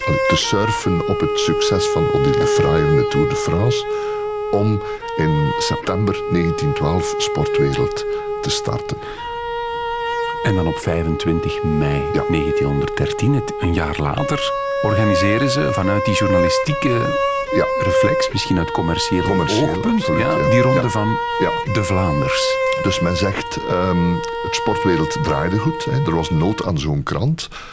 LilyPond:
\new Staff \with { instrumentName = "violin" } { \time 4/4 \tempo 4 = 72 c''8 ais'8 gis'2.~ | gis'2 ais'4 gis'4~ | gis'2. ais'4~ | ais'4 gis'2.~ |
gis'4 cis''2 c''4 | cis''4 c''4 ais'2 | c''4 ais'4 c''2 | ais'1 | }